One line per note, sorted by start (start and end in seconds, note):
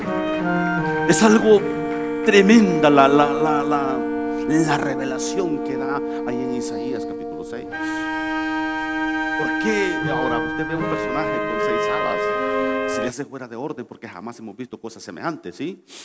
0.00 0.40 F#3
0.00 1.56 D#4
0.00 10.77 A#4
0.00 0.42 D#5
0.40 0.78 F3
0.40 0.81 F5
0.78 1.55 D#3
0.78 1.56 G5
1.56 7.71 A#3
1.56 7.72 D4
1.56 7.71 F5
7.71 10.02 D#4
7.71 11.55 D#4
7.71 10.78 G5
10.03 10.79 D#3
10.79 12.33 G#3
10.79 13.10 C5
10.79 13.10 D#5
11.55 13.09 G#4
12.33 13.09 C4